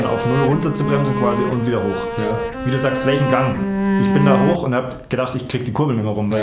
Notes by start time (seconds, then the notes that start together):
0.00 A#3
0.52 G#3
1.53 A#3
2.53 C4
3.55 G3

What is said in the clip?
dann auf null runter zu bremsen quasi und wieder hoch. Wie du sagst, welchen Gang? Ich bin da hoch und habe gedacht, ich kriege die Kurbel nicht mehr rum, weil